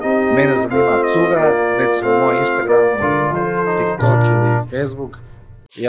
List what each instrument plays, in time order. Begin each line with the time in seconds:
0.00 tuba C4, trombone D#4, horn G4, trumpet D#5
0.69 tuba A3, trombone C4, horn F4, trumpet F5
1.03 trumpet D#5
1.35 trombone A#3, tuba A#3, trumpet D5
2.01 tuba A3, trombone C4, trumpet F5
2.66 trombone A#3, tuba A#3, trumpet D5
2.99 tuba D3, trombone F4, horn A#4
3.31 tuba F3, horn A4, trumpet C5
3.66 trombone D#4
3.98 tuba A#2, trombone D4, horn F4, trumpet A#4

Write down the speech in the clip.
mene zanima cuga, recimo moj Instagram ili moj TikTok ili Facebook, i